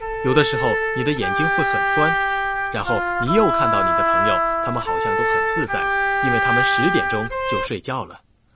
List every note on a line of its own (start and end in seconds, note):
0.00 1.21 A4
1.21 2.83 G4
2.85 3.25 F4
3.26 4.85 E4
4.85 5.66 A4
5.68 7.30 G4
7.30 7.67 C5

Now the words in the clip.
有的时候你的眼睛会很酸，然后你又看到你的朋友，他们好像都很自在，因为他们十点钟就睡觉了。